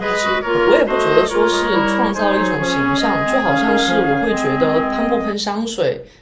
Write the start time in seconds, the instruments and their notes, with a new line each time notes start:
0.00 bassoon G#3, clarinet G#4, oboe B4, flute D#5
0.22 clarinet F#4
0.41 bassoon A#3, clarinet F4, oboe A#4, flute C#5
0.84 bassoon A3, clarinet F#4, oboe C5, flute D#5
1.28 bassoon A#3, clarinet F4, oboe A#4, flute C#5
1.51 bassoon G#3
1.71 bassoon G3, clarinet E4
2.14 bassoon G#3, clarinet D#4, oboe G#4, flute C5
2.38 bassoon F#3
2.58 bassoon F3, clarinet C#4, flute C#5
2.77 bassoon C#3
2.98 bassoon G#3, flute D#5
3.23 clarinet C4
3.42 bassoon C#3, clarinet C#4, flute F5
3.65 bassoon D#3
3.86 bassoon F3
4.09 bassoon C#3
4.27 bassoon G#3, clarinet C4, flute D#5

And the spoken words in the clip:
还是我也不觉得说是创造了一种形象，就好像是我会觉得喷不喷香水。